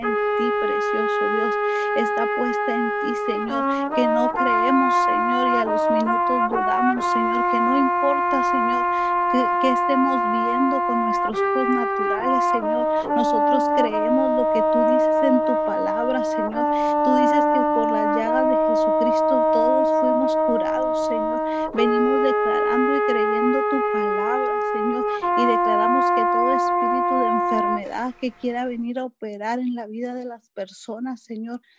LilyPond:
\new Staff \with { instrumentName = "trombone" } { \time 4/4 \tempo 4 = 69 gis'1 | cis'8 dis'8 f'4. dis'8 f'8 fis'8 | f'1~ | f'4 g'4 f'8 dis'8 d'4 |
dis'2. d'4~ | d'4 dis'2.~ | dis'4 gis'2.~ | gis'4 f'2. | }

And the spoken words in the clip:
en ti, precioso Dios, está puesta en ti, Señor, que no creemos, Señor, y a los minutos dudamos, Señor, que no importa, Señor, que, estemos viendo con nuestros ojos naturales, Señor. Nosotros creemos lo que tú dices en tu palabra, Señor. Tú dices que por las llagas de Jesucristo todos fuimos curados, Señor. Venimos declarando y creyendo tu palabra, Señor, y declaramos que todo espíritu de enfermedad que quiera venir a operar en la vida de las personas, Señor,